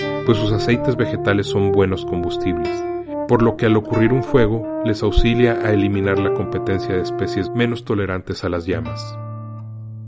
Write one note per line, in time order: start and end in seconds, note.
0.00 0.24 D4
0.25 0.49 D#4
0.49 0.71 F4
0.71 0.93 D4
0.93 1.14 D#4
1.14 1.38 F4
1.44 1.88 G4
1.88 3.06 F4
3.06 3.30 D4
3.33 3.56 D#4
3.57 3.81 F4
3.82 4.04 D#4
4.04 4.26 F4
4.26 4.50 D4
4.52 4.98 D#4
4.98 5.93 F4
5.94 6.41 G4
6.41 7.84 F4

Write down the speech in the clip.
pues sus aceites vegetales son buenos combustibles, por lo que al ocurrir un fuego les auxilia a eliminar la competencia de especies menos tolerantes a las llamas.